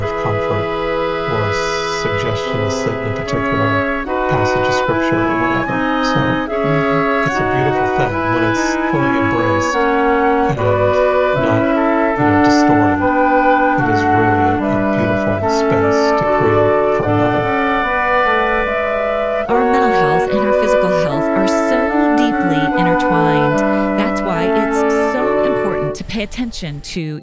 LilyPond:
<<
  \new Staff \with { instrumentName = "flute" } { \time 4/4 \tempo 4 = 74 e''1~ | e''4 fis''4 gis''2 | e''4 fis''4 gis''2 | fis''4 d''4 e''4 fis''4 |
g''4 fis''4 e''4. d''8~ | d''4 fis''2 e''4 | fis''4 d''4 e''4 fis''4~ | fis''4 e''4. d''4. | }
  \new Staff \with { instrumentName = "oboe" } { \time 4/4 b'1 | cis''4 b'4. cis''8 dis''4 | cis''4. b'4. cis''4~ | cis''4 b'4. a'4. |
b'4 fis'4 b'4 a'4~ | a'4 d''2. | cis''4 b'4 a'2 | b'2 a'2 | }
  \new Staff \with { instrumentName = "clarinet" } { \time 4/4 gis'1~ | gis'4 fis'4 e'4 dis'4 | gis'4 fis'4 e'2 | cis'4 fis'4 e'4 d'4~ |
d'2. cis'4 | fis'4 a'4 b'2 | fis'2 e'4 d'4~ | d'2 cis'4 fis'4 | }
  \new Staff \with { instrumentName = "bassoon" } { \time 4/4 e2. c4 | cis'4 dis'4 e'4 c'4 | cis'4 dis'4 e'8 dis'8 cis'8 b8 | ais4 b4 cis'4 d'4 |
b4 a4 g4 a4 | d4 d'8 cis'8 b8 a8 gis4 | ais4 b4 cis'4 d'8 cis'8 | b8 a8 g4 a4 d4 | }
>>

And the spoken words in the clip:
of comfort or a suggestion to sit in a particular passage of scripture or whatever. So mm-hmm. it's a beautiful thing when it's fully embraced and not, you know, distorted. It is really a, a beautiful space to create for another. Our mental health and our physical health are so deeply intertwined. That's why it's so important to pay attention to